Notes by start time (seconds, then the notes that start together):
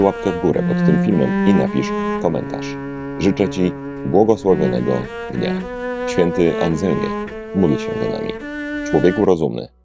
0.00 A#3
0.55 F3
1.13 G3
1.67 G#3
2.23 C#3
4.49 F#3
4.77 G#3
5.04 A#3
5.36 F#3
5.60 B3
6.45 A3
6.71 G#3
7.30 A3
8.40 D4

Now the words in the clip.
łapkę w górę pod tym filmem i napisz komentarz. Życzę Ci błogosławionego dnia. Święty Anselmie, módl się za nami. człowieku rozumny,